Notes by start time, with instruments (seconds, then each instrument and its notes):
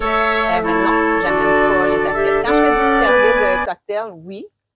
0.00 bassoon A3, clarinet A4, oboe C#5, flute E5
0.61 clarinet E4, oboe A4, flute C#5
1.22 bassoon D3, clarinet F#4, flute D5
2.14 clarinet G4, flute E5
2.44 bassoon D4, clarinet A4, oboe D5, flute F#5
2.75 bassoon C#4
3.04 bassoon B3, clarinet B4, flute G#5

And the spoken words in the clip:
Euh, mais non, j'amène pas les assiettes. Quand je fais du service de cocktail, oui.